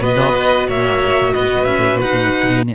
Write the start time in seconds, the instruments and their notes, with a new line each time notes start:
0.00 cello B3, viola F#4, violin B4 D#5
0.67 cello A#3, violin C#5 E5
1.33 cello B3, violin B4 D#5
1.64 cello C#4, violin E5
2.01 cello D#4, violin F#5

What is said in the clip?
in dat. Maar ja, weet je, dat, is, dat heeft ook weer met trainen